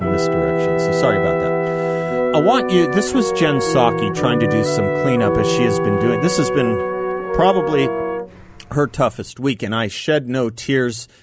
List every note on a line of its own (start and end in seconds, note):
0.00 2.09 E3
0.00 3.11 B3
0.00 2.07 G4
0.00 2.57 E5
2.07 3.13 B3
2.07 5.17 F#4
2.57 3.09 D5
3.11 3.63 F#3
3.11 4.13 A#3
3.11 4.15 C#5
3.63 4.14 E3
4.13 5.18 D3
4.13 7.23 B3
4.13 4.65 D5
4.65 5.16 E5
5.16 6.23 E3
5.16 6.23 G4
5.16 8.26 C#5
6.23 8.31 F#3
6.23 7.75 F#4
7.24 8.28 A#3
7.75 8.27 E4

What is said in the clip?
him misdirection. So sorry about that. I want you. This was Jen Psaki trying to do some cleanup as she has been doing. This has been probably her toughest week, and I shed no tears